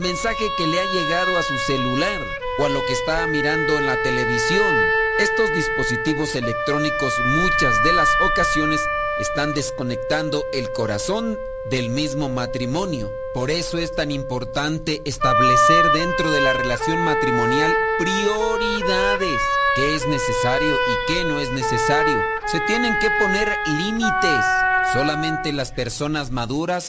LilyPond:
\new Staff \with { instrumentName = "oboe" } { \time 4/4 \tempo 4 = 75 cis''2. b'4 | a'1 | d''1 | c''1~ |
c''2. d''4 | c''4 a'2 ais'8 b'8 | cis''4 b'2 a'4 | gis'2 fis'2 | }